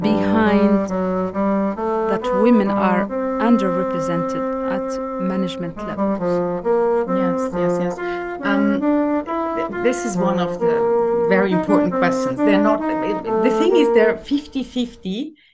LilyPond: \new Staff \with { instrumentName = "bassoon" } { \time 4/4 \tempo 4 = 136 g,4 g4 fis4 g4 | a4 b4 g4 c'4~ | c'1~ | c'4 gis8 g8 f4 ais4 |
c'4 f4 f'4 cis'4 | d'4 e'4 f'4 f4 | ais2 dis'8 d'8 c'4 | d'4 dis'4 a4 ais4 | }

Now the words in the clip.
behind that women are underrepresented at management levels? Yes, yes, yes. Um, this is one of the very important questions. They're not, the thing is, they're 50 50